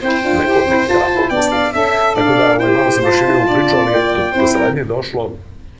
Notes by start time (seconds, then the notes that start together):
0.00 C4 E4 C5 G5
0.21 D4 F4
0.44 E4 G4
0.64 C4 E4
0.87 F4 A5
1.11 E4
1.28 B3 D4 D5 G5
1.51 F5
1.72 C#4 A4 E5
2.15 D4 D5 F5
2.58 E4 G4 C5 G5
3.02 F4 A5
3.26 E4
3.46 D4 D5
3.71 C4
3.89 A#3 G5
4.31 C4 E4 C5
4.55 A#4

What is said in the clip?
neko, neki karambol na snimanju. Tako da, ovaj, malo sam raširio ovu priču, ali do, do saradnje je došlo,